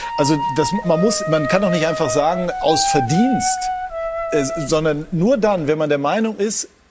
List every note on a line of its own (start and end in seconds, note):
0.00 0.82 A#5
0.82 2.25 D#5
2.25 2.45 E5
2.47 2.66 F#5
2.66 3.07 G5
3.07 3.89 F#5
3.89 4.71 E5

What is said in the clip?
Also das, man muss, man kann doch nicht einfach sagen, aus Verdienst, äh, sondern nur dann, wenn man der Meinung ist,